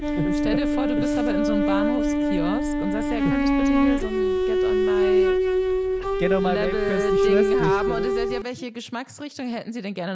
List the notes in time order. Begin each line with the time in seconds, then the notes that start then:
0.00 D4
3.18 C#4
4.01 F#4
6.02 G4